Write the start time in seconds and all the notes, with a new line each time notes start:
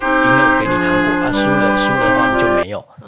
0.00 C4 D#4 G4 C5
0.64 F3 D4 G#4
1.31 G3 G4 B4
1.96 C3 D#4 C5
2.30 F4 D5